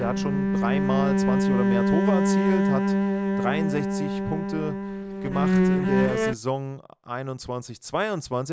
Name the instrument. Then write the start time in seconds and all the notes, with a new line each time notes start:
cello
0.00 G3
5.31 F#3
5.83 G3
6.08 A3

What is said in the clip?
Der hat schon dreimal 20 oder mehr Tore erzielt, hat 63 Punkte gemacht in der Saison 21-22.